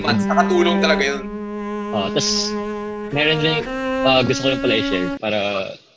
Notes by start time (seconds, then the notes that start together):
0.00 G3
1.04 G#3
3.11 A#3
3.64 C4
4.17 C#4